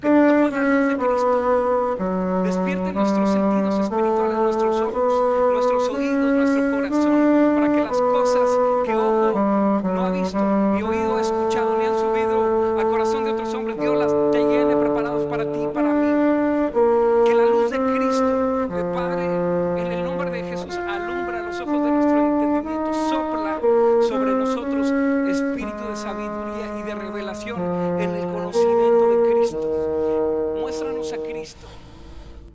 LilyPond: \new Staff \with { instrumentName = "bassoon" } { \time 4/4 \tempo 4 = 61 d'8 cis'8 b4 fis4 g4 | a4 b4 cis'4 d'4 | b4 a8 g8 fis8 g8 a4~ | a2 d2 |
d'4 ais4 c'4 f4~ | f4 f'4 d'4 dis'4 | ais8 c'8 cis'4 gis2 | f4 ais4 dis2 | }